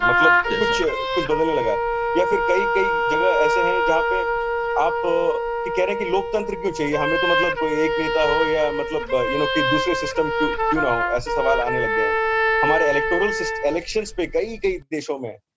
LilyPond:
\new Staff \with { instrumentName = "oboe" } { \time 4/4 \tempo 4 = 139 f'4 ais'4 c''4 ais'4~ | ais'1~ | ais'1~ | ais'1 |
c''4. ais'2~ ais'8~ | ais'4 c''2~ c''8 ais'8~ | ais'8 a'8 f'4 ais'4 a'4~ | a'1 | }